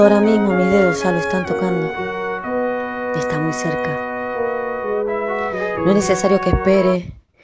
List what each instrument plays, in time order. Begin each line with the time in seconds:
0.00 tuba C4, trombone D#4, horn G#4, trumpet G#5
0.24 trumpet F#5
0.49 tuba C#4, trombone C#4, trumpet F5
1.00 trumpet G#5
1.44 tuba A#3, horn F#4, trumpet F#5
1.94 tuba F#3, trombone F#4, horn A#4
2.43 tuba B3, horn B4, trumpet D#5
4.35 tuba A#3
4.82 tuba G#3
5.06 trombone E4, trumpet E5
5.27 trombone F#4
5.50 tuba F#3, trumpet D#5
5.58 trombone G#4
5.76 tuba E3, trumpet C#5
5.99 tuba F#3, trombone F#4
6.48 horn A#4
6.73 trombone E4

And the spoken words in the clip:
ahora mismo mis dedos ya lo están tocando. Está muy cerca. No es necesario que espere